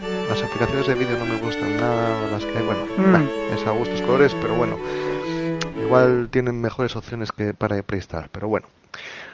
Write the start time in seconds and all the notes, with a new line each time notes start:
0.00 F#3 A4 D5 A5
0.26 G3
0.47 A3 G4 C#5
0.72 F#4
0.94 B3 D5 G5
1.20 C#4 E4 E5
1.41 D4 A4 F#5
1.90 C#4 E4 E5
2.38 G#3 B4 D5
2.87 A3 A4 C#5
3.34 G#3
3.81 F#3 D4 D5
4.28 E3 E4 C#5
4.76 D3 F#4 B4
5.23 E3 E4
5.49 G#4
5.63 D4
5.71 A2 C#4 E4 A4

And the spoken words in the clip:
Las aplicaciones de vídeo no me gustan nada, o las que, bueno, mm. es a gustos colores, pero bueno, igual tienen mejores opciones que para preinstalar, pero bueno.